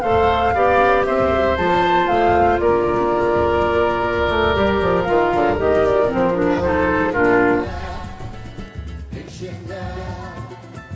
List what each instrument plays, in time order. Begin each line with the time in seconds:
0.00 bassoon A3, clarinet A4, oboe C5, flute F5
0.54 bassoon B3, clarinet G4, oboe D5
1.04 bassoon C4, oboe C5, flute E5
1.56 bassoon F3, clarinet F4, flute A5
2.07 bassoon A3, flute F5
2.59 bassoon A#3, oboe A#4, flute D5
4.29 bassoon A3
4.53 bassoon G3, clarinet G4
4.81 bassoon F3
5.03 bassoon D#3, clarinet F4, flute F5
5.34 bassoon D3
5.57 bassoon D#3, clarinet G4, flute D#5
5.85 flute D5
6.06 clarinet C4
6.13 bassoon F3, flute C5
6.34 clarinet D4, flute A#4
6.62 clarinet D#4, oboe A4, flute C5
7.11 bassoon A#2, clarinet D4, oboe F4, flute A#4